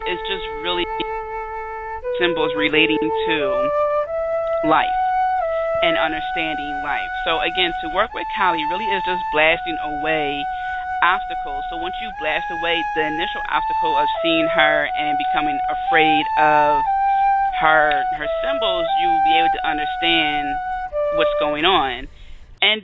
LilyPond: \new Staff \with { instrumentName = "flute" } { \time 4/4 \tempo 4 = 89 a'2. b'4 | a'4 d''4 e''4 fis''4 | e''4 fis''2. | a''2 fis''2~ |
fis''2 gis''2 | a''4 e''4 fis''4. g''8 | a''4 g''4 fis''4 e''4 | g''4 fis''2 d''4 | }